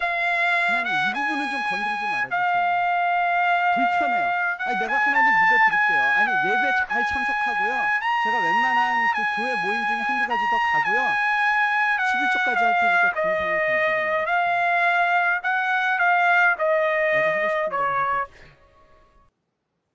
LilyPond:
\new Staff \with { instrumentName = "trumpet" } { \time 4/4 \tempo 4 = 105 f''4. fis''8 gis''2 | f''1 | fis''8 gis''8 a''4 gis''4 fis''4 | gis''2 ais''2 |
gis''2 ais''4 gis''4~ | gis''4 fis''4 f''4 dis''4~ | dis''4 f''2 fis''4 | f''4 dis''2 cis''4 | }